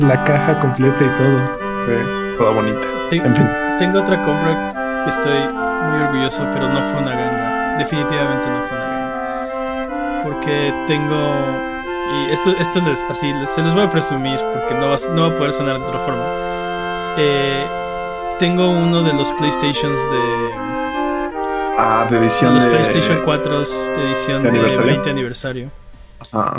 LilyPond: <<
  \new Staff \with { instrumentName = "flute" } { \time 4/4 \tempo 4 = 76 g'4 d''2 e''4 | fis''4 g''4 e''4 f''4 | e''4 f''4 d''4 e''4~ | e''8 f''8 g''2 a''4~ |
a''4 g''4 f''4 e''4 | f''1 | a''4 ais''4 gis''4 g''4 | f''4 dis''8 d''8 dis''4 d''4 | }
  \new Staff \with { instrumentName = "oboe" } { \time 4/4 d'4 g'4 b'4 c''8 b'8 | a'4 b'4 g'4 f'4 | ais'4 a'4 g'2 | c''8 b'8 c''2.~ |
c''2~ c''8 d''8 c''4~ | c''1 | f''8 dis''8 d''4 c''4 ais'8 c''8 | d''4 c''8 b'8 c''4 b'4 | }
  \new Staff \with { instrumentName = "clarinet" } { \time 4/4 b4 d'4 g'2 | d'2 c'2 | d'4 c'4 d'4 c'8 b8 | c'8 d'8 e'2 f'4~ |
f'4 g'4 a'4 g'4 | a'1 | f'4 g'8 f'8 dis'8 f'8 g'4 | gis'8 g'2.~ g'8 | }
  \new Staff \with { instrumentName = "bassoon" } { \time 4/4 g4 b4 g4 c'4 | d'4 g4 c'8 ais8 a4 | g4 a4 b4 c'4~ | c'4 c4 c'4 f'4~ |
f'4 e'4 a8 ais8 c'4 | f2. f'8 dis'8 | d'8 c'8 ais4 c'8 d'8 dis'4 | b4 c'4 c4 g4 | }
>>